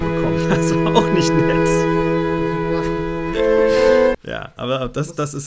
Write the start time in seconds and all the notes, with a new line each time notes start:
0.00 E3 E4 G#4 B4
3.32 A3 A4 C5
3.75 B3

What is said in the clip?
bekommen. Das war auch nicht nett. Ja, super. ja, aber das, das ist.